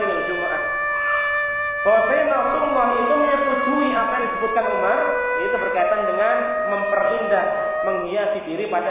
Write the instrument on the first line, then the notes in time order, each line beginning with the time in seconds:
trumpet
0.00 D5
2.32 C#5
4.62 B4
5.77 D#5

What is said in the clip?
lil. Bahwasanya Rasulullah itu menyetujui apa yang disebutkan Umar, yaitu berkaitan dengan memperindah, menghiasi diri pada